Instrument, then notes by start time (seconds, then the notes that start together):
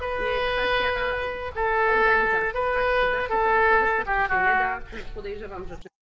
oboe
0.00 B4
1.55 A4
2.54 B4
3.29 A4
4.06 G4
4.28 F#4